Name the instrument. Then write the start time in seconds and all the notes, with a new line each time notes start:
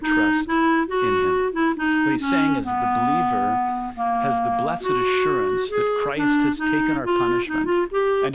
clarinet
0.01 D#4
0.45 E4
0.87 F#4
1.52 E4
1.76 D#4
2.19 C#4
2.63 B3
3.95 A#3
4.81 F#4
5.68 G#4
6.15 D4
6.56 D#4
7.03 F4
7.46 D#4
7.64 F4
7.91 G4